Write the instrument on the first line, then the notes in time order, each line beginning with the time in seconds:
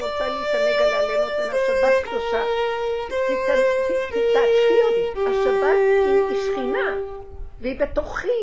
violin
0.00 D5
1.51 C5
2.05 A#4
3.10 C5
4.10 A#4
5.13 G4